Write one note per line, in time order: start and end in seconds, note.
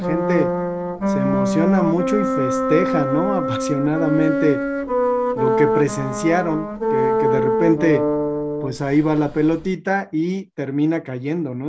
0.00 0.97 F3
1.00 1.95 G3
1.95 3.89 C4
3.92 4.87 C#4
4.87 5.35 B3
5.35 5.83 A3
5.85 6.79 G#3
6.79 7.74 A3
7.74 8.71 D3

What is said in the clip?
gente se emociona mucho y festeja, ¿no? Apasionadamente lo que presenciaron, que, que de repente, pues ahí va la pelotita y termina cayendo, ¿no?